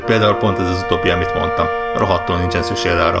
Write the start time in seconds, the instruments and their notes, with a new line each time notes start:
0.00 bassoon A#3, clarinet F4, oboe D5, flute F5
0.78 clarinet A#4
2.43 clarinet F4